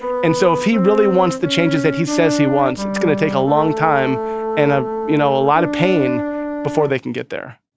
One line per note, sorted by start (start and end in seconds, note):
0.00 0.69 B3
0.71 1.40 C4
1.40 2.05 C#4
2.05 2.74 D4
2.76 3.45 G3
3.45 5.51 A3
5.54 6.91 D4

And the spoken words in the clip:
And so if he really wants the changes that he says he wants, it's going to take a long time and a, you know, a lot of pain before they can get there.